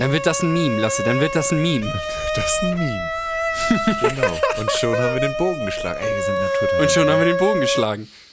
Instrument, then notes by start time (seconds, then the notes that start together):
violin
0.00 C#5
1.82 D#5
2.77 E5
4.16 D#5
6.01 C#5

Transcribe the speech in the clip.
Dann wird das ein Meme, Lasse, dann wird das ein Meme. Das ist ein Meme. genau. Und schon haben wir den Bogen geschlagen. Ey, wir sind Naturtalente. Und schon haben wir den Bogen geschlagen.